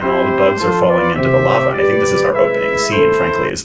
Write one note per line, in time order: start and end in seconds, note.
0.00 0.59 C4
0.00 0.57 E4
0.00 0.59 G4
0.00 0.86 C5
0.58 1.16 F3
0.58 1.16 F4
0.58 0.86 A4
0.86 1.15 B4
0.86 1.15 D5
1.15 1.74 C3
1.15 2.33 G4
1.15 1.73 C5
1.15 1.73 E5
1.73 2.33 G3
1.73 2.90 B4
1.73 2.31 D5
2.33 2.91 G#3
2.33 3.49 E4
2.33 2.91 E5
2.90 3.50 A3
2.90 3.48 A4
2.90 3.49 C5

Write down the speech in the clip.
and all the bugs are falling into the lava, and I think this is our opening scene, frankly, is